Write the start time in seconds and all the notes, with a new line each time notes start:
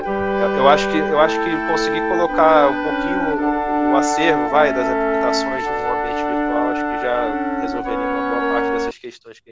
0.00 G3 G4 B4 G5
1.14 A3 E4 A4
2.27 B3 D4 B4
2.82 C#4
3.36 D4 A4 F#5
4.48 A3 C#4 E5
5.60 D4 F#5
7.26 C#4
7.83 B3 C#4 C#5
8.39 A#3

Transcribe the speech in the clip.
eu acho que eu acho que conseguir colocar um pouquinho o, o acervo vai das apresentações num ambiente virtual acho que já resolveria uma boa parte dessas questões que a